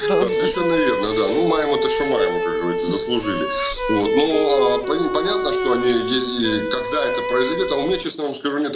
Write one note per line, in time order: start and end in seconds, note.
0.00 0.27 G#4
0.28 0.53 A4
0.53 1.07 B4
1.09 3.22 A4
3.22 3.75 C#5
3.75 4.02 B4
4.03 4.29 A4
4.30 4.83 G#4
4.83 6.43 F#4
6.43 8.03 B4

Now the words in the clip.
Да, совершенно верно, да. Ну, маем это, что маем, как говорится, заслужили. Вот. Ну, а, понятно, что они, когда это произойдет, а у меня, честно вам скажу, нет